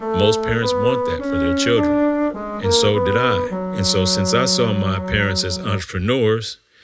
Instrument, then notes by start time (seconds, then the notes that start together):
bassoon
0.00 A3
0.61 B3
1.18 C#4
1.75 D4
2.33 G#3
2.62 A#3
2.92 B3
3.50 F#3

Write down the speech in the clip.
Most parents want that for their children. And so did I. And so, since I saw my parents as entrepreneurs,